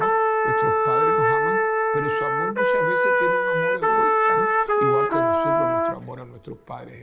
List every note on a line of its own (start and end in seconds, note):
0.00 2.56 A4
2.56 3.81 B4
3.81 4.67 A4
4.68 5.11 G#4
5.11 5.96 E4